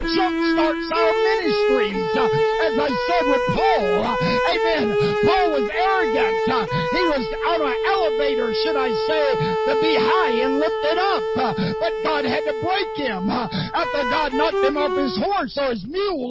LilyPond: \new Staff \with { instrumentName = "violin" } { \time 4/4 \tempo 4 = 126 e'2 a'4 gis'4 | a'2 b'4. a'8 | gis'8 b'4 a'8 gis'2 | a'2 b'4 a'4~ |
a'1~ | a'1~ | a'1~ | a'4 b'4 a'8 g'8 fis'4 | }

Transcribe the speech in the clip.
jumpstarts our ministries. Uh, as I said with Paul, uh, amen. Paul was arrogant. Uh, he was on an elevator, should I say, to be high and lifted up. Uh, but God had to break him uh, after God knocked him off his horse or his mule